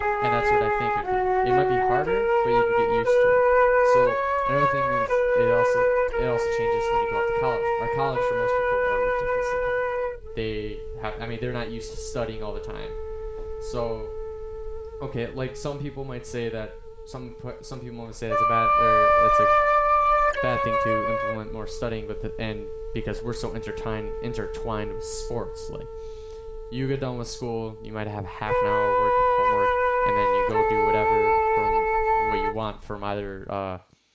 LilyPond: \new Staff \with { instrumentName = "flute" } { \time 4/4 \tempo 4 = 59 gis'4 fis'4 ais'4 b'4 | cis''4 b'4 ais'2 | b'2 a'2~ | a'1~ |
a'2 d''2 | cis''4 a'2.~ | a'1 | b'2 a'2 | }